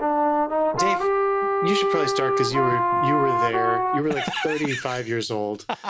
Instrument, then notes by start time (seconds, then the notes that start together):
trombone
0.00 D4
0.49 D#4
0.76 F4
0.99 G4
2.53 F4
3.52 F#4